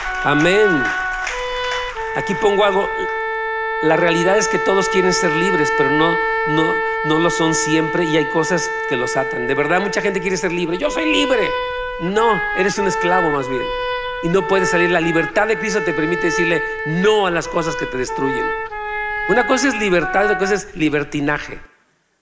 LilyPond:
\new Staff \with { instrumentName = "oboe" } { \time 4/4 \tempo 4 = 93 fis'2 b'4 a'4~ | a'1~ | a'1~ | a'1~ |
a'8. b'2 gis'4 a'16~ | a'8. b'4. a'4 gis'8 a'16~ | a'2. b'4 | a'4 gis'2 fis'4 | }